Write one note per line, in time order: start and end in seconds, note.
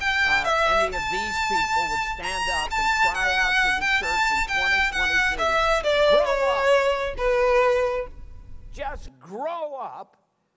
0.00 0.44 G5
0.44 0.89 E5
0.92 2.22 A5
2.22 2.67 A#5
2.70 3.14 A5
3.14 3.80 F#5
3.80 4.02 G5
4.02 4.47 A5
4.48 4.91 G5
4.91 5.36 F#5
5.38 5.83 E5
5.83 6.25 D5
6.25 7.14 C#5
7.17 8.07 B4